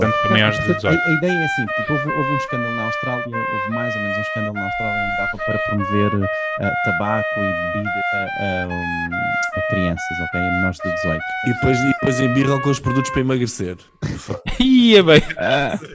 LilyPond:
\new Staff \with { instrumentName = "trumpet" } { \time 4/4 \tempo 4 = 145 d''4 dis''4 f''4 g''4 | dis''8 d''8 c''4 d''2 | c''4 dis''2 f''4~ | f''4 dis''4 cis''4 dis''4 |
f''4 dis''2 f''4 | g''4 gis''4 f''4 dis''4 | fis''4 f''4 dis''4 fis''4 | f''4 dis''4 cis''4 c''4 | }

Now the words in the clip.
Tanto para maiores de 18. A, a, ideia é assim: houve, houve, um escândalo na Austrália, houve mais ou menos um escândalo na Austrália onde dava para promover tabaco e bebidas a, a, crianças, ok? A menores de 18. E depois, e depois embirram com os produtos para emagrecer. Ia bem.